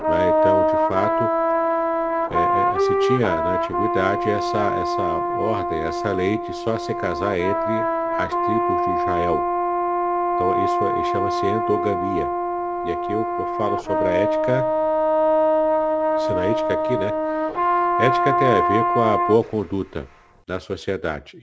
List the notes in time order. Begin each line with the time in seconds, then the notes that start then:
0.00 D#4
0.92 E4
2.32 F4
2.75 G4
3.26 E4
3.71 F4
7.38 E4
8.30 F4
13.84 D#4
17.55 F4